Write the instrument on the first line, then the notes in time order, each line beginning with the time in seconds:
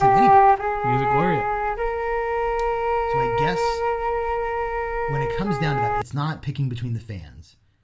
flute
0.00 G4
0.58 G#4
1.76 A#4
5.44 G#4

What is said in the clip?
than anybody. Music laureate. So I guess when it comes down to that, it's not picking between the fans.